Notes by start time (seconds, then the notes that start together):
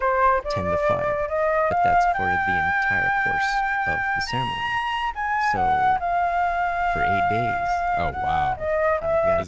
0.00 C5
0.44 D5
1.29 D#5
1.70 F5
2.13 G5
4.26 A#5
5.15 G#5
5.55 F#5
5.99 F5
8.12 F#5
8.56 D#5
9.00 E5